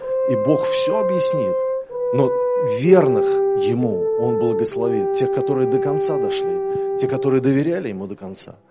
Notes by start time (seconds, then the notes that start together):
0.00 C5
1.89 B4
2.82 G4
3.78 A4
4.71 G4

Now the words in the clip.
И Бог все объяснит. Но верных Ему Он благословит, тех, которые до конца дошли, те, которые доверяли Ему до конца.